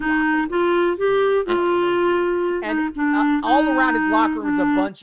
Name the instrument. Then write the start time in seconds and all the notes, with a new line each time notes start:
clarinet
0.00 D#4
0.49 F4
0.97 G4
1.45 F4
2.64 D#4
2.95 D4
3.43 D#4
4.40 D4